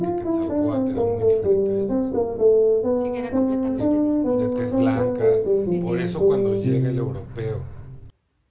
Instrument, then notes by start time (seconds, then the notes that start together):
tuba
0.00 F4
0.24 E4
0.49 D4
0.71 C4
0.96 A#3
1.19 A3
1.43 G3
1.89 C4
2.14 A#3
2.38 A3
2.83 B3
3.32 C4
3.79 D4
4.24 B3
4.71 C4
4.96 B3
5.19 A3
5.44 G3
5.66 F3
6.19 G3
6.63 C3